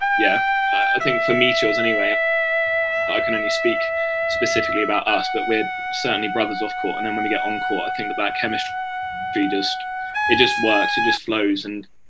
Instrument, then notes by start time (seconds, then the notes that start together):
trumpet
0.00 G5
0.99 E5
5.05 F#5
10.14 G#5